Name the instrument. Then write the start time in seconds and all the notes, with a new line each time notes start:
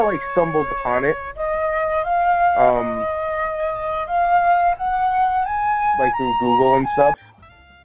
flute
0.00 C#5
1.35 D#5
2.04 F5
2.73 D#5
4.07 F5
4.77 F#5
5.45 G#5
6.13 A#5
6.83 G#5